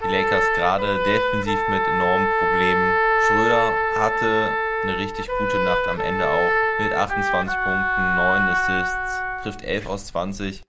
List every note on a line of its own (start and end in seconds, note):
0.00 0.72 A4
0.77 1.46 B4
1.46 5.25 A4
5.28 5.97 B4
5.97 7.05 A4
7.08 7.44 G4
7.46 9.63 F#4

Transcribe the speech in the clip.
Die Lakers gerade defensiv mit enormen Problemen. Schröder hatte eine richtig gute Nacht am Ende auch mit 28 Punkten, 9 Assists, trifft 11 aus 20.